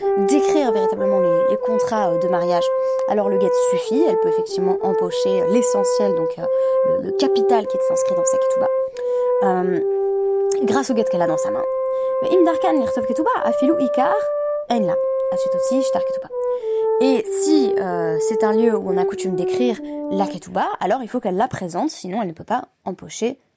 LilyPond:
\new Staff \with { instrumentName = "horn" } { \time 4/4 \tempo 4 = 94 g'4 a'8 c''4 b'8 c''4~ | c''4 b'4 a'4 g'8 a'8 | b'2 c''4 g'4 | c''2 b'4 g'4~ |
g'4 c''2.~ | c''4 d''2 c''4~ | c''4. b'8 a'4 g'4 | a'4. g'8 fis'4 d'4 | }